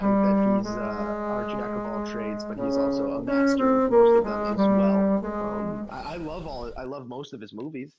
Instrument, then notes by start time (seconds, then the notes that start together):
bassoon
0.00 G3
0.63 G#3
2.56 C#3
3.26 C#4
3.57 C4
3.89 A#3
4.23 G#3
4.56 G3
5.21 G#3